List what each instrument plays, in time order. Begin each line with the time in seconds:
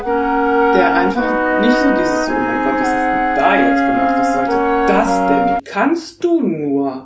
0.00 bassoon A#3, clarinet C#4, oboe A#4, flute F#5
1.14 bassoon B3, clarinet D#4, oboe F#4, flute D#5
2.26 bassoon C4, oboe G#4, flute G#5
2.81 flute F#5
3.37 bassoon C#4, clarinet C#4, flute F5
3.94 bassoon C4
4.46 bassoon A#3, oboe C#5, flute F#5
5.03 bassoon F#3, oboe A#4, flute F5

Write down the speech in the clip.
der einfach nicht so dieses so, oh mein Gott, was hast du denn da jetzt gemacht? Was sollte das denn? Wie kannst du nur?